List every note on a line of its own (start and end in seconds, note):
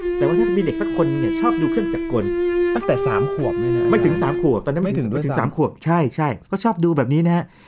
0.00 0.59 F4
0.59 2.20 E4
2.20 2.79 F4
2.80 3.39 G4
3.40 4.58 F4